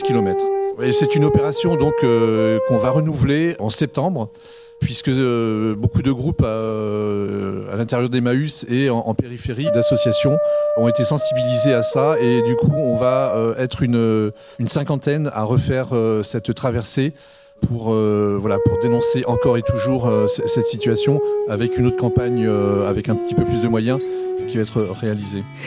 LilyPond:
\new Staff \with { instrumentName = "horn" } { \time 4/4 \tempo 4 = 78 g'4 gis'4 ais'4 c''4 | ais'1~ | ais'1~ | ais'8 d''2 dis''4 ais'8~ |
ais'8 dis''4 cis''2~ cis''8~ | cis''1 | ais'4 b'8 cis''8 b'8 ais'8 gis'4 | fis'2 f'4 fis'4 | }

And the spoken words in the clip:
km. Et c'est une opération donc qu'on va renouveler en septembre puisque euh, beaucoup de groupes à, l'intérieur d'Emmaüs et en, périphérie d'associations ont été sensibilisés à ça. Et du coup on va être une, une cinquantaine à refaire cette traversée pour, voilà, pour dénoncer encore et toujours cette situation avec une autre campagne avec un petit peu plus de moyens qui va être réalisé.